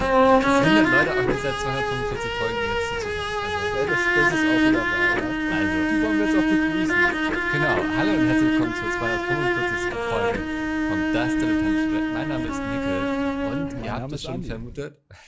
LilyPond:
\new Staff \with { instrumentName = "cello" } { \time 4/4 \tempo 4 = 139 c'4 cis'8 dis'8 f'8 fis'8 gis'4~ | gis'4 ais'2 gis'4~ | gis'4 f'4 dis'4 f'4 | dis'1 |
f'8 dis'8 f'4 dis'2 | f'2. ais4 | dis'1~ | dis'4 cis'2. | }